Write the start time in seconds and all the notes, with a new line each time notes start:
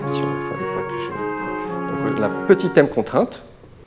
0.00 C#3 F4 G#4 C#5
0.55 F#3 F#4 A#4
0.87 F4
1.10 G#3 D#4 G#4 C5
1.40 F#3
1.67 F3 C#4 C#5
1.95 C#3
2.22 F#3 A#4
2.56 F#4